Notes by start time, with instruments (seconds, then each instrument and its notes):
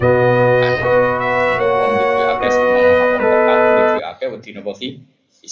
0.00 tuba B2, trombone B3, horn F#4, trumpet D#5
0.80 tuba B3, trombone F#4, horn B4
1.19 trumpet E5
1.57 tuba A#3, horn C#5, trumpet F#5
2.39 tuba B3, horn B4, trumpet D#5
2.82 trombone B4
3.19 trombone A4, trumpet B4, horn D#5